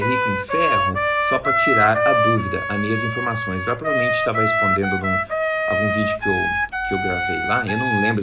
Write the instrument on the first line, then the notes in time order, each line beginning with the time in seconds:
trumpet
0.00 B4
0.48 C#5
0.94 D5
1.43 E5
1.93 D5
2.37 C#5
3.83 D#5
4.33 E5
4.81 F#5
5.02 E5
5.29 D#5
6.20 G#5
6.71 F#5
7.66 G#5